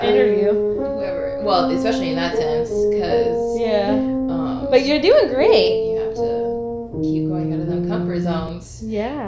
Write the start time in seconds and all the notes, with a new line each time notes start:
0.01 G#3
0.77 C#4
1.54 C4
2.31 A#3
2.69 G#3
3.09 A#3
3.86 C4
4.59 C#4
5.39 A3
6.15 A#3
6.93 D#3
7.66 F3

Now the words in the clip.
uh, interview. whoever well especially in that sense because Yeah, um but you're doing great. you have to keep going out of them comfort zones Yeah.